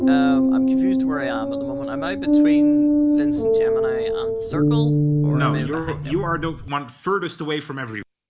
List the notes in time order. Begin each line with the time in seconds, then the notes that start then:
0.00 C4
1.11 C#4
2.23 D4
3.37 A3
4.52 D3